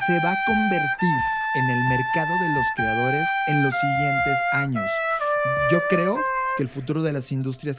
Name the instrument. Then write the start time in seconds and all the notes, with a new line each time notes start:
trumpet
0.00 G5
0.98 A5
2.77 G5
3.71 F5
4.75 E5
5.19 D5
6.15 C5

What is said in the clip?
se va a convertir en el mercado de los creadores en los siguientes años. Yo creo que el futuro de las industrias